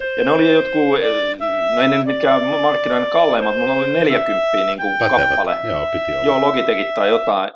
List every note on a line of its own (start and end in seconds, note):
0.00 1.01 C5
1.01 1.35 D5
1.39 2.05 E5
2.05 3.39 D5
3.39 4.07 C5
4.08 4.76 E5
4.77 5.45 G5
5.45 7.33 E5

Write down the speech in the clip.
ja ne oli jotkut, eh, no ei ne nyt mitkään markkinoiden kalleimmat, mutta ne oli 40 niin kuin Pätevät. kappale. Joo, piti olla. Joo, Logitechit tai jotain,